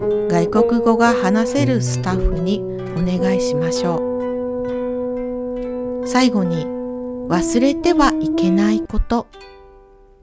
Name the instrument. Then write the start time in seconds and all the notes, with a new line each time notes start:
tuba
0.00 G#3
0.54 A#3
1.06 B3
1.57 B2
2.10 F#3
3.17 B3
7.29 E4
7.81 D#4
8.32 E4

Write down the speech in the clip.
外国語が話せるスタッフにお願いしましょう。最後に忘れてはいけないこと。